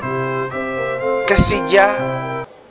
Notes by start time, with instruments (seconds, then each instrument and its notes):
0.00 tuba C3, trombone E4, horn G4, trumpet C5
0.50 tuba C4, trombone G4, horn C5, trumpet E5
0.76 tuba A#3
0.99 tuba A3, trombone C4, trumpet F5
1.23 tuba G3, trombone F4
1.35 tuba F3
1.50 tuba C4, horn A#4, trumpet G5
1.72 horn C5
1.97 tuba C3, trombone E4
2.22 horn A#4